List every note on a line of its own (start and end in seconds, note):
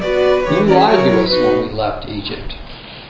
0.00 0.44 B3
0.00 0.45 F#4
0.00 0.66 B4
0.00 0.43 D5
0.43 0.89 E3
0.43 0.66 G4
0.43 0.64 C#5
0.66 0.87 C#4
0.66 0.76 A#4
0.66 0.78 D5
0.76 0.87 G#4
0.76 0.86 E5
0.86 1.30 F#3
0.86 1.08 F#4
0.86 1.30 A#4
0.86 1.26 C#5
1.09 1.30 E4
1.26 1.72 B2
1.26 1.73 D#4
1.26 1.72 F#4
1.26 1.69 B4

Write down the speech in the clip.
You lied to us when we left Egypt.